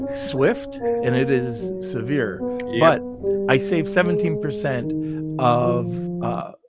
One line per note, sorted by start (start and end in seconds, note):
0.00 0.80 C#4
0.80 1.59 A#3
1.59 2.39 F#3
2.39 3.19 B3
3.22 4.00 G3
4.00 4.80 G#3
4.80 5.60 D#3
5.62 6.41 F3